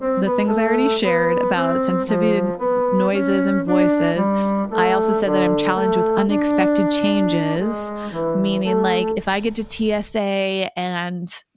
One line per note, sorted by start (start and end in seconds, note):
0.00 0.24 C4
0.24 0.46 B3
0.46 0.99 A3
1.02 1.54 B3
1.54 2.07 C4
2.07 2.58 F3
2.58 3.10 B3
3.12 3.65 C#4
3.66 4.15 D4
4.15 4.67 G3
4.70 5.22 A3
5.24 5.74 D3
5.74 6.27 A3
6.27 7.59 D4
7.59 8.11 G#3
8.11 8.63 E3
8.63 9.16 A3